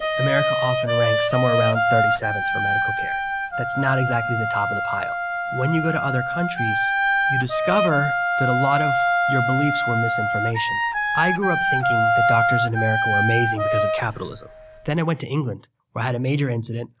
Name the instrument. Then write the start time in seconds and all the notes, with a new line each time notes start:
clarinet
0.00 D#5
0.86 D5
1.30 D#5
1.73 F5
2.21 G5
3.50 F5
6.56 G5
7.49 D#5
7.89 F5
10.53 A#5
10.93 G#5
11.41 G5
11.81 F5
12.74 G5
13.56 D#5